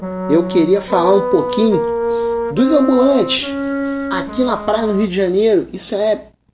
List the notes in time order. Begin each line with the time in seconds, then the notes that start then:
0.00 F#3
0.87 B3
1.69 A#3
2.55 C4
3.41 C#4
4.26 G#3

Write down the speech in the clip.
eu queria falar um pouquinho dos ambulantes. Aqui na praia no Rio de Janeiro, isso é,